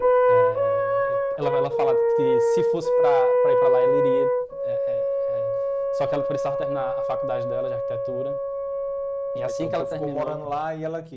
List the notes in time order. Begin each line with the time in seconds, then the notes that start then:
0.00 B4
0.54 C#5
1.41 B4
1.70 A#4
2.81 B4
4.49 C#5